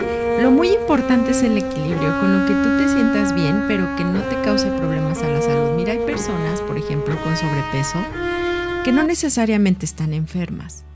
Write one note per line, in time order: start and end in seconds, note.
0.00 0.94 A#3
0.94 1.92 C4
1.94 4.14 C#4
4.18 5.15 C4
5.15 6.14 A#3
6.14 7.13 G#3
7.13 8.11 D#4
8.12 9.06 F4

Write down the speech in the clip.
lo muy importante es el equilibrio, con lo que tú te sientas bien, pero que no te cause problemas a la salud. Mira, hay personas, por ejemplo, con sobrepeso, que no necesariamente están enfermas.